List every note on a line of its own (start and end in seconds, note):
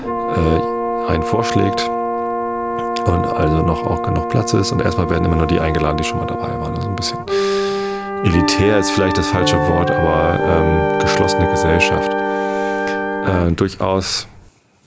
0.00 7.26 A#3
0.00 7.27 F4
0.00 9.31 D5
0.00 8.30 A#5
7.26 8.29 G3
7.26 9.34 G4
8.31 9.34 D4
8.31 9.85 A5
9.34 10.35 D3
9.34 10.37 F#4
9.34 10.38 C5
9.85 13.47 G5
10.35 13.45 G3
10.35 13.47 D4
10.35 13.49 A#4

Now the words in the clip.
äh, einen vorschlägt und also noch auch genug Platz ist. Und erstmal werden immer nur die eingeladen, die schon mal dabei waren. Also ein bisschen elitär ist vielleicht das falsche Wort, aber ähm, geschlossene Gesellschaft. Äh, durchaus